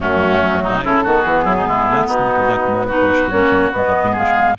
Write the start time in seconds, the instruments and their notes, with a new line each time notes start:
0.00 bassoon F#2, clarinet A3, oboe C#4, flute F#4
0.41 bassoon F#3
0.63 oboe D#4
0.82 bassoon C#3, clarinet C#4, oboe E4, flute A4
1.03 bassoon D#3, clarinet B3, oboe F#4
1.21 bassoon E3, flute G#4
1.44 bassoon F#3, oboe E4
1.56 oboe D#4
1.66 bassoon G#3, oboe E4
1.89 bassoon A3
2.06 bassoon B3, oboe D#4, flute F#4
2.86 clarinet D#4, oboe F#4
2.93 flute B4
3.30 bassoon A#3, clarinet C#4, flute C#5
3.71 bassoon B3, clarinet B3, flute D#5
4.12 bassoon G#3, oboe G#4, flute F5